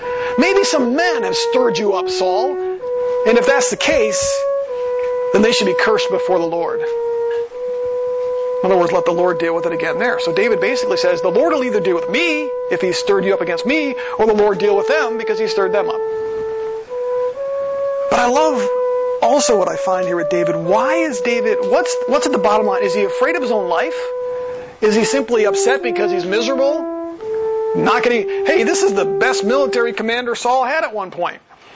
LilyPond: \new Staff \with { instrumentName = "horn" } { \time 4/4 \tempo 4 = 64 b'4 ais'4 fis'4 b'4 | cis''4 b'2 ais'4 | b'1~ | b'2.~ b'8 a'8~ |
a'2 b'8 cis''4 b'8~ | b'8 d''8 cis''8 d''8 c''8 b'4.~ | b'2~ b'8 a'8 g'8 f'8 | e'4 a'4 g'2 | }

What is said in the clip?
Maybe some men have stirred you up, Saul. And if that's the case, then they should be cursed before the Lord. In other words, let the Lord deal with it again there. So David basically says, the Lord will either deal with me if he stirred you up against me, or the Lord deal with them because he stirred them up. But I love also what I find here with David. Why is David, what's, what's at the bottom line? Is he afraid of his own life? Is he simply upset because he's miserable? Not getting, hey, this is the best military commander Saul had at one point.